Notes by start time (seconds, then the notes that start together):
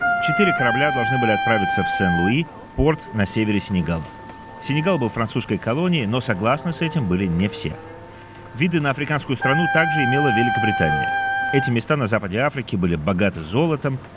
0.00 F5
0.58 G5
2.34 A5
9.40 G5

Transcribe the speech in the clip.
Четыре корабля должны были отправиться в Сен-Луи, порт на севере Сенегала. Сенегал был французской колонией, но согласны с этим были не все. Виды на африканскую страну также имела Великобритания. Эти места на западе Африки были богаты золотом,